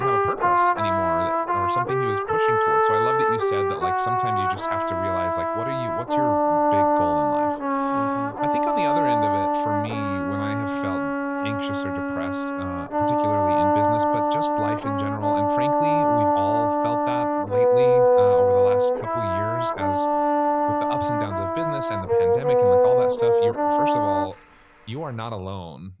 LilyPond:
\new Staff \with { instrumentName = "trombone" } { \time 4/4 \tempo 4 = 79 g'8 f'8 e'4 f'8 g'8 a'4~ | a'8 g'8 fis'4 e'2 | d'2 cis'4 d'4~ | d'4 cis'2.~ |
cis'4 d'2~ d'8 cis'8 | d'2. b4~ | b4 e'4 d'2 | e'4 ais8 b4 ais8 d'4 | }